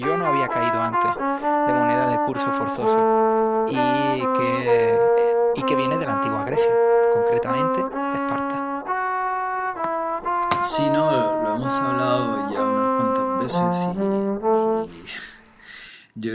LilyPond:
\new Staff \with { instrumentName = "trombone" } { \time 4/4 \tempo 4 = 129 g'8 f'8 e'4 f'8 cis'8 d'4~ | d'4 cis'4 a2 | d'4 c'4 ais2 | c'4 cis'4 ais2 |
c'4 cis'2 fis'4~ | fis'4 e'4 f'4 dis'4~ | dis'4 cis'2 c'4~ | c'4 f4 g4 a4 | }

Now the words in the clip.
yo no había caído antes de moneda de curso forzoso y que, y que viene de la antigua Grecia, concretamente de Esparta. Sí, no, lo hemos hablado ya unas cuantas veces y, y yo